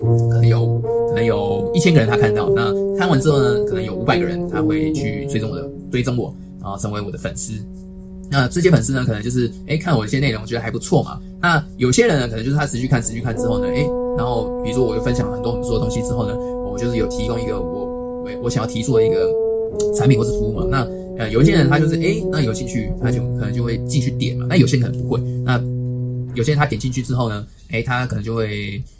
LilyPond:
\new Staff \with { instrumentName = "tuba" } { \time 4/4 \tempo 4 = 73 ais,4 ais4. gis8 g4 | gis8 fis8 f8 dis8 cis4 fis4~ | fis1~ | fis1~ |
fis16 b2.~ b8.~ | b2. a4 | gis4 fis4 e4 fis4 | b,1 | }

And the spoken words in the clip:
可能有可能有一千个人他看到，那看完之后呢，可能有五百个人他会去追踪我的追踪我，然后成为我的粉丝。那这些粉丝呢，可能就是哎看我一些内容觉得还不错嘛。那有些人呢，可能就是他持续看持续看之后呢，哎，然后比如说我又分享很多很多东西之后呢，我就是有提供一个我。我想要提出的一个产品或是服务嘛，那呃有一些人他就是哎，那有兴趣他就可能就会进去点嘛，那有些人可能不会，那有些人他点进去之后呢，哎他可能就会